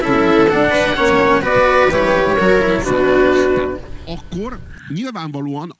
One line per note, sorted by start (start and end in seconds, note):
0.00 0.48 C#4
0.00 0.47 E4
0.00 0.70 A4
0.00 0.48 E5
0.49 0.96 D4
0.49 0.97 D4
0.49 1.43 F#5
0.70 0.94 B4
0.96 1.41 A#3
0.96 1.42 C#4
0.96 1.41 C#5
1.41 1.88 B3
1.41 1.88 F#4
1.41 2.35 B4
1.41 1.91 D5
1.90 2.37 E3
1.90 2.37 G4
1.90 2.84 C#5
2.35 2.84 F#3
2.35 2.59 F#4
2.35 2.82 A#4
2.59 2.83 E4
2.83 3.78 B2
2.83 3.77 D4
2.83 3.78 F#4
2.83 3.78 B4